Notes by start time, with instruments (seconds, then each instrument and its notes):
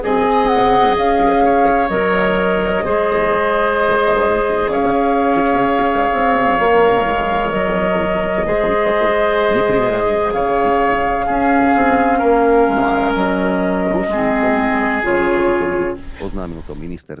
0.00 bassoon C4, clarinet G#4, oboe D#5, flute G#5
0.47 flute F#5
0.96 bassoon C#4, flute F5
1.44 oboe C#5
1.89 bassoon F#3, clarinet A#4, flute D#5
2.84 bassoon G#3, clarinet G#4, oboe C5
4.67 bassoon C#4, oboe C#5, flute F5
6.12 bassoon C4
6.59 bassoon A#3, clarinet A#4
7.05 bassoon G#3
7.50 bassoon F#3, flute D#5
8.45 bassoon G#3, clarinet G#4, oboe C5
10.32 bassoon C#3, oboe C#5, flute F5
11.25 bassoon C#4, clarinet C#4, oboe G#4
11.75 bassoon C4
12.18 bassoon A#3, oboe A#4
12.67 bassoon G#3
13.14 bassoon F#3, flute D#5
14.07 bassoon G#3, clarinet C4, oboe G#4
15.02 bassoon C#3, clarinet F4, flute C#5